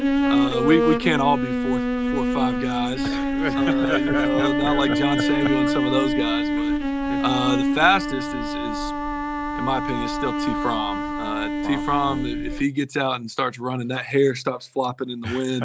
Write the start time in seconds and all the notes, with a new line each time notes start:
0.00 C#4
0.51 A#3
1.00 B3
2.95 C#4
3.91 D4
6.80 C#4
7.79 D4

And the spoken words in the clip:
Uh, we we can't all be four four or five guys. Uh, you know, not like John Samuel and some of those guys, but uh, the fastest is is in my opinion, is still T. Fromm. Uh, T. Fromm, if he gets out and starts running, that hair stops flopping in the wind